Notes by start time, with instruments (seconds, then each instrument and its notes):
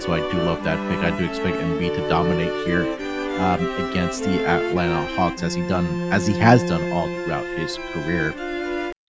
0.00 cello B3, viola D4, violin F#4 D5
0.33 cello A3
0.59 cello G3, violin B4 E5
1.19 cello A3, viola C#4, violin A4
1.80 cello D3, viola F#4, violin D5
2.40 cello D4
2.65 cello C4, viola E4
2.97 cello B3, viola D4, violin G4 G5
3.29 violin F5
3.57 cello C4, viola C4, violin E5
3.92 cello A#3
4.01 cello C4
4.16 cello A3, violin A4 F5
4.47 viola F4
4.75 cello C4, violin A#4 G5
5.07 viola E4, violin C5
5.36 cello F3, viola F4, violin A5
7.15 cello F4
7.72 cello E4, violin G5
8.03 viola E4
8.32 cello D4, viola F4, violin F5
8.63 violin B4